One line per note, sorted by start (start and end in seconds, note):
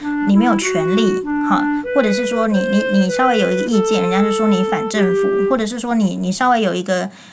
0.00 0.31 D4
0.32 0.61 E4
0.61 1.22 F#4
1.22 1.83 D4
1.83 2.45 B4
2.51 3.07 C5
3.07 3.69 B4
3.70 4.94 A4
4.94 5.56 G4